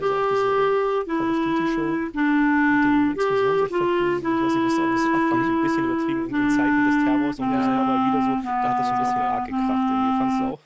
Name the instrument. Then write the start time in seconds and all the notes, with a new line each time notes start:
clarinet
0.00 G4
1.05 E4
2.13 D4
3.15 G4
3.69 F4
4.21 E4
6.29 D4
7.38 C4
8.43 B3
9.49 C4